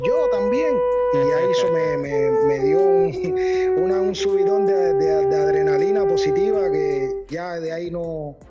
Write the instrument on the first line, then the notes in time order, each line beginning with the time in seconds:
horn
0.00 B4
2.09 A4
2.58 G4
3.13 F#4
4.16 G4